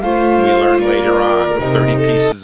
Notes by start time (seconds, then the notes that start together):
0.00 A3 F4 C5 F5
0.79 A#3 A#4 D5
1.58 C3 D#4 D#5
1.97 A4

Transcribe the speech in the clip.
And we learn later on 30 pieces